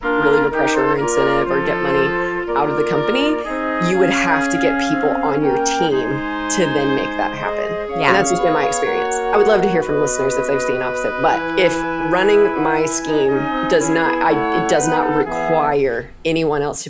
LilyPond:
<<
  \new Staff \with { instrumentName = "flute" } { \time 4/4 \tempo 4 = 122 ais'4. c''8 d''4 c''4~ | c''4 d''2 dis''4 | f''2. g''4 | gis''2. dis''4 |
f''2 fis''2 | dis''2. gis''4~ | gis''4. fis''8 gis''2~ | gis''4 fis''2 e''4 | }
  \new Staff \with { instrumentName = "oboe" } { \time 4/4 f'4 g'8 a'8 ais'4 a'4~ | a'4 ais'2 gis'4~ | gis'2. ais'4 | c''1 |
cis''1 | b'1~ | b'2. dis''4 | gis'4 cis''4 b'8 a'8 gis'4 | }
  \new Staff \with { instrumentName = "clarinet" } { \time 4/4 d'4 dis'4 f'2~ | f'2. dis'4 | cis'1 | dis'2. gis'4~ |
gis'2 fis'2~ | fis'2. e'4~ | e'2. dis'4 | e'2 dis'4 b4 | }
  \new Staff \with { instrumentName = "bassoon" } { \time 4/4 ais4 dis4 ais4 f4~ | f4 ais2 c'4 | cis'2 c'4 ais4 | gis1 |
cis'4 b4 ais2 | b2. e4~ | e4 e'4. dis'8 cis'8 c'8 | cis'8 b8 a4 b4 e4 | }
>>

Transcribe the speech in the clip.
relieve a pressure or incentive or get money out of the company, you would have to get people on your team to then make that happen. Yeah. And that's just been my experience. I would love to hear from listeners if they've seen opposite. But if running my scheme does not, I it does not require anyone else to